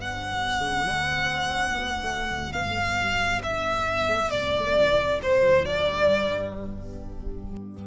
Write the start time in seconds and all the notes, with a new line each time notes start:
0.00 F#5
2.52 F5
3.43 E5
4.30 D5
5.22 C5
5.65 D5